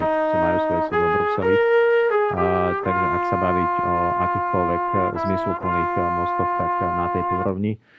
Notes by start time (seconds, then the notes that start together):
0.00 D#4
0.91 G#4
1.41 A#4
2.10 G#4
2.37 G4
2.84 F4
5.14 E4
5.62 F4